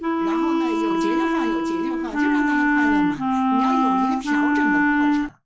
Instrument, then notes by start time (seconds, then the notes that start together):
clarinet
0.00 E4
2.11 D4
3.17 C4
4.23 D4